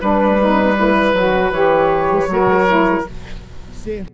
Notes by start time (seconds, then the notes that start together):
0.00 G3 D4 B4
0.39 D#4
0.77 E4
1.13 F#3 F#4
1.50 E3 G4 C#5
2.27 F#3 F#4 A#4
2.67 E4